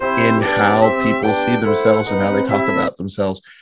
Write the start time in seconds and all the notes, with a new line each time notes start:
0.00 C4 E4 G4 C5
0.40 B3 D4 D5
0.81 C4 E5
1.23 B3 D4 G5
1.61 A3 E4 C5 F#5
2.06 B3 D#4 B4
2.29 C4
2.48 E4 G4 E5
2.66 A4